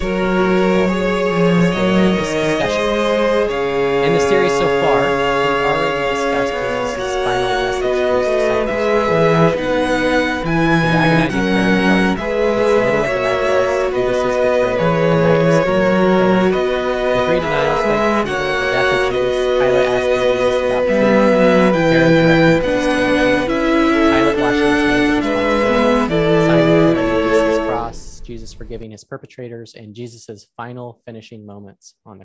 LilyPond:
<<
  \new Staff \with { instrumentName = "violin" } { \time 4/4 \tempo 4 = 69 cis''2 dis''2 | f''1 | fis''4 dis''4 e''4 fis''4 | gis''4 fis''4 e''2 |
dis''4 cis''2 dis''4 | e''4 fis''4 dis''2 | e''4 g''4 fis''4 e''4 | fis''4 e''4 d''4 cis''4 | }
  \new Staff \with { instrumentName = "violin" } { \time 4/4 ais'4 cis''2 c''4 | cis''1~ | cis''4 b'2.~ | b'4 ais'4 b'4 cis''4 |
b'2 ais'4 b'4~ | b'4 cis''4 b'2~ | b'2.~ b'8 a'8~ | a'4 b'4 a'8 gis'8 a'4 | }
  \new Staff \with { instrumentName = "viola" } { \time 4/4 fis'4 gis'4 ais'4 gis'4~ | gis'1 | fis'2 gis'4 dis'4 | e'8 dis'8 cis'4 gis'4 fis'4~ |
fis'4 gis'4 fis'2 | gis'4 fis'2. | b4 e'4 d'4 e'4 | d'4. b8 e'2 | }
  \new Staff \with { instrumentName = "cello" } { \time 4/4 fis4. f8 fis8 dis8 gis4 | cis2. cis'8 b8 | ais4 b8 a8 gis8 e8 b4 | e4 fis4 gis4 ais4 |
b4 e4 fis4 b4 | ais8 gis8 ais4 b2 | g8 fis8 e4 b4 cis'4 | d'4 gis4 e4 a4 | }
>>